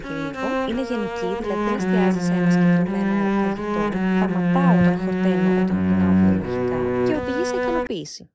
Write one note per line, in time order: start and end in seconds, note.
0.03 0.34 C#4
0.34 0.70 C4
0.73 1.43 A#3
1.43 1.78 G#3
1.78 2.14 F#3
2.14 2.85 F3
2.87 3.56 G3
3.56 3.92 G#3
3.93 4.29 F#3
4.29 4.98 F3
4.98 5.69 F#3
5.71 6.43 F#2
6.43 7.15 B2
7.15 7.86 B3